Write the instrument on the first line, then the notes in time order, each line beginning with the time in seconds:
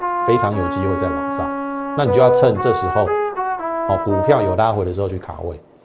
trombone
0.00 F4
0.51 C#4
2.03 B3
2.55 F#4
3.06 G#4
3.36 F#4
3.58 E4
4.08 D#4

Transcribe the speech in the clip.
非常有机会在往上，那你就要趁这时候，好股票有拉回的时候去卡位，